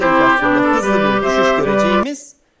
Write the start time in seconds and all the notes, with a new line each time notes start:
0.00 C4 E4 G4 C5
0.38 B3 D4 D5
0.63 A4
0.81 G3 G4 B4
1.21 C4 C5 E5
1.64 G3 B4 D5
1.86 F4